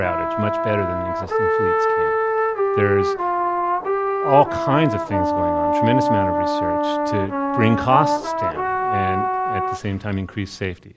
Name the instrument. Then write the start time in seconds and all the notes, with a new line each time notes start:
trombone
0.00 E4
1.29 A4
2.56 G4
3.18 F4
3.85 G4
4.45 E4
5.08 D4
7.28 C#4
7.88 D4
8.23 E4
8.55 F#4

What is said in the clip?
outage much better than existing fleets can. There's all kinds of things going on, tremendous amount of research to bring costs down and at the same time increase safety.